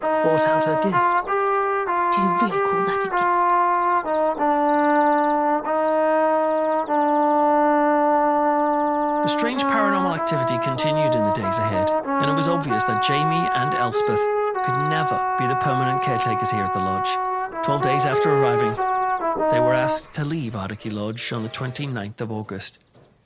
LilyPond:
\new Staff \with { instrumentName = "trombone" } { \time 4/4 \tempo 4 = 96 dis'4. f'8 g'4 f'4 | g'4 f'4. dis'8 d'4~ | d'4 dis'2 d'4~ | d'2.~ d'16 cis'8.~ |
cis'16 e'4 dis'4 e'8 dis'8 cis'8.~ | cis'16 fis'2 gis'4 fis'8.~ | fis'1 | e'8 fis'8 gis'4 fis'8. e'16 dis'4 | }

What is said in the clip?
brought out her gift. Do you really call that a gift? The strange paranormal activity continued in the days ahead, and it was obvious that Jamie and Elspeth could never be the permanent caretakers here at the lodge. Twelve days after arriving, they were asked to leave Ardachie Lodge on the 29th of August.